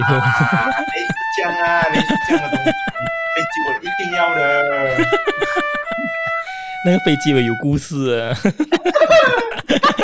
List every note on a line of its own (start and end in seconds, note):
0.00 1.15 G5
1.15 2.33 A5
2.33 2.91 G5
2.94 3.49 E5
3.49 3.79 A5
3.84 4.11 G5
4.11 4.69 F5
4.69 5.25 E5
5.25 5.84 D5
5.85 6.44 E5
6.45 7.63 F#5